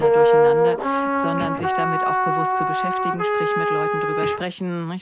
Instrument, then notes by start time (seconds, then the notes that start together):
trombone
0.00 A#3
0.82 C#4
1.62 F#4
3.18 G#4